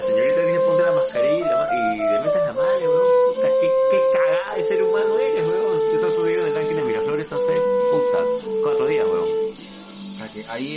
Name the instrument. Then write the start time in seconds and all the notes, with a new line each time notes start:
horn
0.00 C5
1.13 D5
1.41 E5
1.68 F5
1.98 E5
2.25 D5
2.54 C5
2.80 B4
3.35 C5
4.52 A4
7.30 B4
8.42 A4